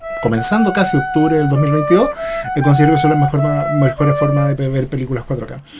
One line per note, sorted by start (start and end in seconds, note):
0.00 0.30 E5
0.34 1.54 F#5
1.54 2.14 D5
2.15 2.42 E5
2.42 2.58 F#5
2.60 2.70 G5
2.70 3.31 F#5
3.36 3.96 E5
3.96 4.57 D5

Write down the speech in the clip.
comenzando casi octubre del 2022, eh, considero que son las mejor, mejores formas de ver películas 4K.